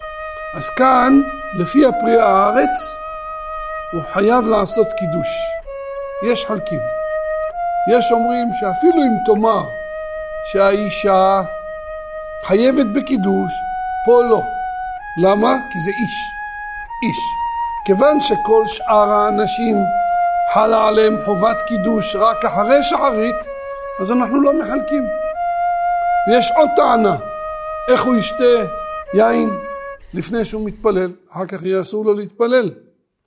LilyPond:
\new Staff \with { instrumentName = "flute" } { \time 4/4 \tempo 4 = 64 dis''2 f''8 fis''8 dis''4~ | dis''4 e''4 cis''4 dis''4 | f''4 fis''4 dis''2~ | dis''2 fis''2 |
gis''2 ais''4 gis''4 | fis''4 f''4 dis''2 | f''8 dis''8 cis''4 dis''4 f''4~ | f''4 dis''2 cis''4 | }